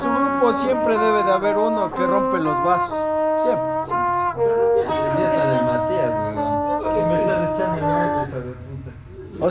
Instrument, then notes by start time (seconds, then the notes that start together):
trombone
0.00 C#4
0.71 D#4
0.95 F4
1.41 D#4
1.95 C4
2.44 F4
2.89 D#4
3.90 F4
4.36 A#3
4.88 D#4
6.34 D4
6.83 D#4
7.79 D4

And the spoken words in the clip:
su grupo siempre debe de haber uno que rompe los vasos. Siempre, siempre, siempre. Pero rompió el idiota del Matías, weón. Que me estás echando el mate, hija de puta. O